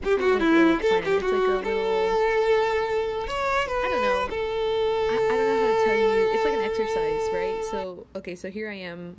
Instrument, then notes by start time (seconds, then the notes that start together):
violin
0.04 G4
0.19 F#4
0.40 E4
0.81 A4
1.05 G4
1.21 F#4
1.63 A4
3.27 C#5
3.67 B4
4.29 A4